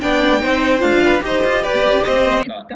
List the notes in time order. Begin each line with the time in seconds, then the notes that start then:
0.00 B3 D4 D5 G5
0.40 C4 D#4 C5
0.78 D4 F4 F5
1.03 B4
1.20 D#4 G4 C5 D#5
1.44 F4
1.62 G4 B4 D5
2.04 C4 C5 D#5